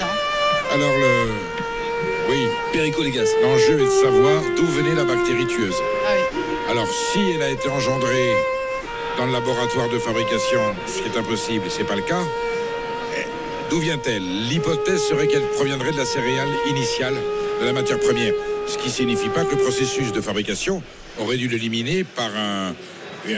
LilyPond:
\new Staff \with { instrumentName = "violin" } { \time 4/4 \tempo 4 = 95 d''4 c''4 ais'2~ | ais'4 a'4 g'4 f'4~ | f'4 c''4 ais'2 | c''2 ais'2 |
c''4 ais'2.~ | ais'2. gis'4~ | gis'4 ais'2 gis'4~ | gis'2 g'2 | }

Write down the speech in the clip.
hein. Alors le. Oui. Perico Légas. L'enjeu est de savoir d'où venait la bactérie tueuse. Ah oui. Alors, si elle a été engendrée dans le laboratoire de fabrication, ce qui est impossible, c'est pas le cas, eh, d'où vient-elle? L'hypothèse serait qu'elle proviendrait de la céréale initiale, de la matière première. Ce qui signifie pas que le processus de fabrication aurait dû l'éliminer par un,